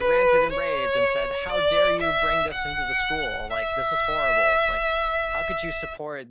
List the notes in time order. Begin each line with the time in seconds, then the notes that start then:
0.00 B4
0.50 C#5
1.49 D5
2.00 E5
2.51 F#5
3.49 E5